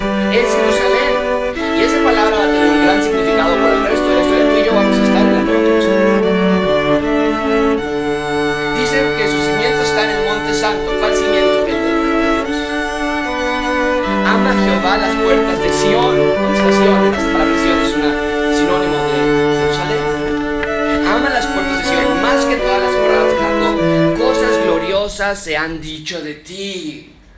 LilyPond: <<
  \new Staff \with { instrumentName = "violin" } { \time 4/4 \tempo 4 = 77 d''2 e''4 fis''4 | e''4 d''2 cis''4 | d''4 e''4 fis''2~ | fis''2 d''4 e''4 |
fis''2 e''2 | d''2 e''4 fis''4~ | fis''2~ fis''8 e''8 fis''4~ | fis''4 d''4 e''8 d''8 cis''4 | }
  \new Staff \with { instrumentName = "violin" } { \time 4/4 b'2 a'2~ | a'8 g'8 fis'4 e'2 | fis'4 a'2.~ | a'1~ |
a'4 b'2 a'4~ | a'4 b'4 a'2~ | a'1 | cis''4 b'2 a'4 | }
  \new Staff \with { instrumentName = "viola" } { \time 4/4 g'2 e'4 d'4 | cis'4 d'4 b4 a4~ | a8 d'4 cis'8 d'2~ | d'2 fis'4 e'4 |
d'2. cis'4 | fis'4 g'4 e'4 d'4~ | d'1 | cis'4 fis'4 e'2 | }
  \new Staff \with { instrumentName = "cello" } { \time 4/4 g8 a8 b4 cis'4 d'4 | a4 b8 a8 g4 a8 g8 | fis8 d8 a4 d2~ | d2 d'4 cis'4 |
d'4 b4 g4 a4 | d4 g4 cis'4 d'4 | d2 d'4. cis'8 | b8 ais8 b8 a8 gis8 e8 a4 | }
>>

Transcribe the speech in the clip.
Es Jerusalén. Y esa palabra va a tener un gran significado por el resto de la historia. Tú y yo vamos a estar en la Nueva Jerusalén. Dice que su cimiento está en el Monte Santo. ¿Cuál cimiento? El del reino de Dios. Ama Jehová las puertas de Sión. ¿Dónde está Sión? La palabra Sión es un sinónimo de Jerusalén. Ama las puertas de Sion más que todas las moradas de Jacob. Cosas gloriosas se han dicho de ti.